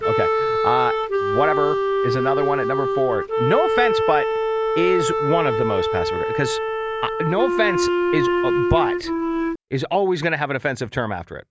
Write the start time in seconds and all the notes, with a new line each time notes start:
0.01 A4
1.09 G4
3.28 A4
7.36 F4
9.02 E4